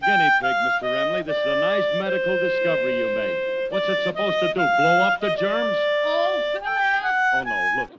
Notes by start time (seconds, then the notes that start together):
0.01 G5
0.42 F5
0.81 D#5
1.27 D5
2.06 C5
3.71 D5
4.14 D#5
4.56 F5
5.20 D#5
5.37 D5
6.64 G5
7.02 F#5
7.44 G#5